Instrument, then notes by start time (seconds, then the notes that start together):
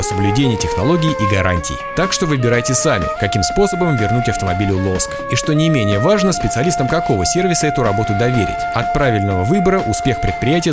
flute
0.00 G#4
0.42 A#4
0.81 C5
1.58 C#5
2.38 D#5
3.15 F5
4.74 C#5
5.53 D#5
6.32 F5